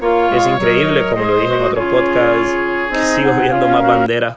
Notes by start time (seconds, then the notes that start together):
0.00 A#3 F4 C#5 F5
0.29 G#3
0.58 F#3 A#4 D#5
1.16 G#3 G#4 C5
1.47 F#4
1.74 C#3 F4 G#4 C#5
2.89 C4 D#4 D#5
3.22 F#5
3.50 C#4 F4 F5
3.78 F#4 A#4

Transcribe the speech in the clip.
Es increíble, como lo dije en otro podcast, que sigo viendo más banderas